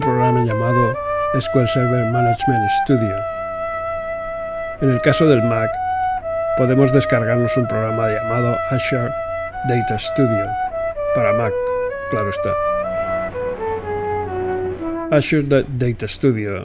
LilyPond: \new Staff \with { instrumentName = "flute" } { \time 4/4 \tempo 4 = 126 a'4 c''4 d''4 e''4~ | e''8 f''8 g''4 e''2~ | e''2 dis''4 e''4 | fis''4 e''4 dis''2 |
e''1 | fis''4 e''4 fis''8 e''8 d''4 | b'4 cis''4 d''4 e''4 | b'8 a'8 gis'4 fis'4 e'4 | }